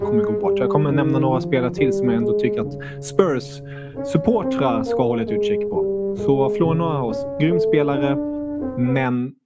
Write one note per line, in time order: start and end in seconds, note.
0.00 0.43 G#3
0.43 0.87 G3
0.89 1.31 D#3
1.31 1.75 F3
1.77 2.19 G3
2.19 2.63 G#3
2.63 3.95 C#3
3.96 4.40 C#4
4.42 4.86 C4
4.86 5.26 A#3
5.26 5.70 G#3
5.73 6.17 G3
6.17 6.62 G#3
6.63 7.07 C#3
7.08 7.49 C#4
7.49 7.93 A3
7.94 8.60 D4
8.61 8.83 C4
8.83 9.05 B3